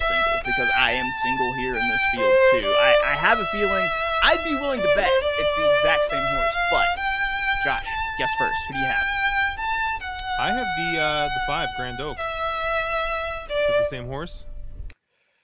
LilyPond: \new Staff \with { instrumentName = "violin" } { \time 4/4 \tempo 4 = 138 e''4 g''4 a''2 | g''4 c''4 d''4 e''4~ | e''2. d''8 c''8 | d''2 e''4 f''4 |
g''2 a''2 | g''2 a''4 fis''4~ | fis''1 | e''2. d''4 | }